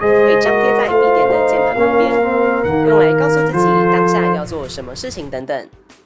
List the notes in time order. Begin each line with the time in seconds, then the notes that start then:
0.00 G#3 G#4 C5 D#5
0.44 F#4 A#4
0.85 A3 F4 C5 F5
1.31 D#4
1.75 A#3 C#4 A#4
2.21 C4
2.64 D#3 A#3 F#5
2.88 A#4
3.52 F3 F4 A4 C5